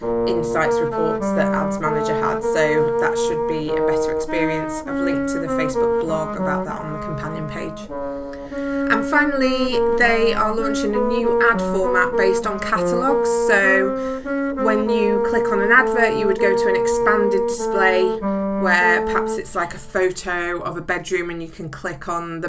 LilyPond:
\new Staff \with { instrumentName = "bassoon" } { \time 4/4 \tempo 4 = 99 ais,4 ais8 a8 g4 a4 | ais2 dis4 dis'4 | cis'4 c'8 ais8 gis8 fis8 gis4~ | gis4 cis4 cis'4. c'8 |
ais8 gis4 cis'8 b8 ais8 fis8 b8 | ais8 gis8 f8 ais4 c'4 cis'8 | c'8 ais4. a4 ais4~ | ais4 a4 g4 a4 | }